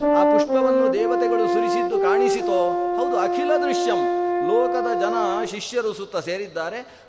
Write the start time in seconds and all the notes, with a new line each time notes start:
0.00 D4
0.47 C4
0.95 F4
1.91 G4
2.39 F4